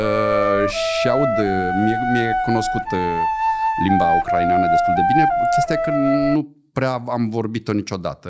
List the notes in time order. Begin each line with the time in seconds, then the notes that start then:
0.00 D5
0.72 E5
1.42 F#5
2.85 A5
3.87 G5
4.25 F5
4.95 G5
5.30 F5
5.66 E5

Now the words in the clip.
Și aud, mi-e, mi-e cunoscută limba ucraineană destul de bine. Chestia că nu prea am vorbit-o niciodată.